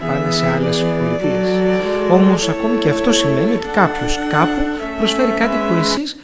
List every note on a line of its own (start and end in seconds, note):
0.00 1.19 E3
0.00 1.19 B3
0.00 1.20 G#4
0.00 0.60 E5
0.61 2.41 D5
1.19 1.79 F#3
1.19 2.39 F#4
1.19 5.41 A4
1.82 2.40 G#3
2.40 3.60 A3
2.40 3.61 E4
2.40 3.61 C#5
3.60 4.80 D4
3.60 4.79 F#5
4.79 5.40 A3
4.79 5.97 C#4
4.79 5.97 E5
5.41 5.97 G#3
5.41 5.97 B4